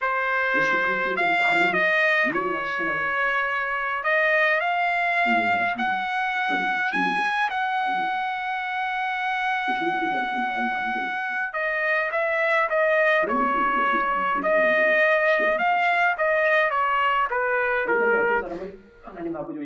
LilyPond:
\new Staff \with { instrumentName = "trumpet" } { \time 4/4 \tempo 4 = 104 c''2 f''4 dis''4 | cis''2. dis''4 | f''2 fis''2 | gis''4 fis''2.~ |
fis''1 | dis''4 e''4 dis''4 cis''4~ | cis''4 dis''2 f''4 | dis''4 cis''4 b'4 ais'4 | }